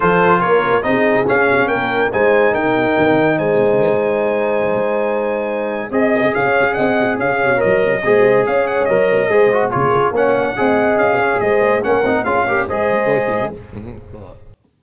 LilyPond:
<<
  \new Staff \with { instrumentName = "trumpet" } { \time 4/4 \tempo 4 = 142 c''4 cis''4 dis''4 f''4 | g''4 gis''4 g''2 | gis''1~ | gis''2 dis''4 f''4 |
fis''4 f''4 dis''2 | f''8 fis''8 dis''2 cis''4 | fis''2 f''4 dis''4 | fis''4 f''4 dis''2 | }
  \new Staff \with { instrumentName = "horn" } { \time 4/4 a'4 ais'4 gis'2 | ais'4 c''4 ais'2 | c''1~ | c''2 dis''4 cis''4 |
dis''4 cis''2 c''4 | cis''2 c''4 gis'4 | cis''4 dis''4. cis''8 c''4 | ais'4 gis'8 ais'8 c''2 | }
  \new Staff \with { instrumentName = "trombone" } { \time 4/4 f'2 dis'4 cis'4~ | cis'4 dis'2.~ | dis'1~ | dis'2 gis'2~ |
gis'2 ais'4 gis'4~ | gis'4 ais'4 gis'8 fis'8 f'4 | cis'4 gis'2. | cis'8 dis'8 f'8 g'8 gis'2 | }
  \new Staff \with { instrumentName = "tuba" } { \time 4/4 f4 ais4 c'4 cis'4 | ais4 gis4 dis'4 dis4 | gis1~ | gis2 c'4 cis'4 |
c'4 cis'4 fis4 gis4 | cis'4 fis4 gis4 cis4 | ais4 c'4 cis'4 gis4 | ais8 c'8 cis'4 gis2 | }
>>